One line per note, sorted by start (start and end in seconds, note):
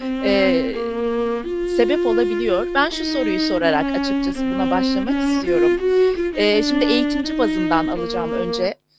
0.00 0.72 C4
0.74 1.44 A#3
1.44 2.88 F4
2.91 3.61 D#4
3.61 4.33 C#4
4.35 5.06 C4
5.06 5.42 C#4
5.45 5.78 F4
5.78 6.14 F#4
6.16 6.33 F4
6.33 6.51 D#4
6.51 7.23 D4
7.23 7.96 D#4
7.96 8.68 A#3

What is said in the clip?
e, sebep olabiliyor? Ben şu soruyu sorarak açıkçası buna başlamak istiyorum. E, şimdi eğitimci bazından alacağım önce.